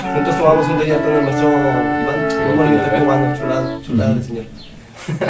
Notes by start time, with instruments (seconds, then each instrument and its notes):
0.00 bassoon F#3, clarinet C#4, oboe A4, flute F#5
0.40 bassoon B3, clarinet D4, oboe B4, flute G#5
0.85 bassoon C#4, clarinet E4, oboe A4, flute E5
1.28 bassoon D4, clarinet D4, flute F#5
1.70 bassoon D3
2.13 bassoon A3, clarinet C#4, flute E5
2.54 bassoon D3, clarinet D4, flute F#5
2.96 bassoon D4
3.37 bassoon C#4, clarinet E4, flute E5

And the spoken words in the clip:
Juntos tomamos un taller con el maestro Iván, un molinito Peñalver. cubano, chulado, chulada de señor.